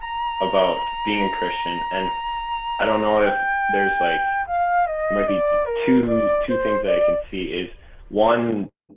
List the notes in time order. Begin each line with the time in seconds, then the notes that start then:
0.00 A#5
3.24 G5
4.46 F5
4.87 D#5
5.27 D5
5.65 A#4
6.07 D5
6.48 C5
6.85 D5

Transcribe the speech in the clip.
about being a Christian, and I don't know if there's like there might be two two things that I can see is one